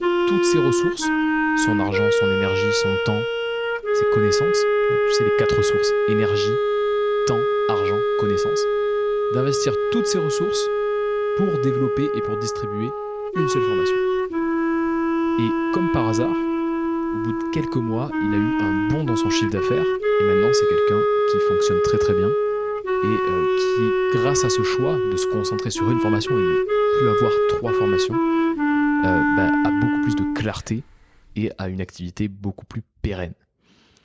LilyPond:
\new Staff \with { instrumentName = "clarinet" } { \time 4/4 \tempo 4 = 63 f'4 dis'4 ais'2 | gis'1~ | gis'1~ | gis'2 fis'4 e'4~ |
e'2. dis'4 | e'8 fis'8 gis'2. | fis'2. e'8 fis'8 | gis'4 fis'8 e'8 d'2 | }